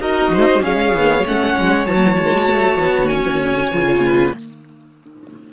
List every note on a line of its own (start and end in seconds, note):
0.00 0.61 D#4
0.00 0.62 F#4
0.00 0.31 A#4
0.00 0.62 D#5
0.32 0.63 C5
0.61 0.91 C#4
0.61 1.24 G#4
0.61 4.04 C#5
0.61 1.26 F5
0.93 1.24 B3
1.24 1.55 A3
1.24 1.86 C#4
1.24 1.86 F#5
1.57 1.86 G#3
1.86 2.17 F#3
1.86 3.71 F#4
1.86 3.07 A5
2.18 2.49 G#3
2.50 2.79 A3
2.79 3.10 B3
3.07 3.71 C#4
3.07 4.31 G#5
3.71 4.33 C#3
3.71 4.33 F4
4.04 4.33 B4